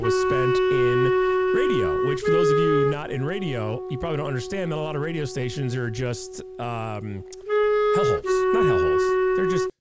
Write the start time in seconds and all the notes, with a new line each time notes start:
0.01 F#4
2.21 G#4
2.95 F#4
7.46 G#4
8.24 F#4